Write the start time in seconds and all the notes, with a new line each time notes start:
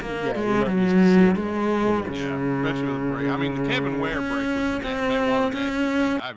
0.00 A#3
0.35 G#3
0.66 F#3
1.35 G#3
2.08 C#3
4.12 C#4
4.82 C4
5.52 C#4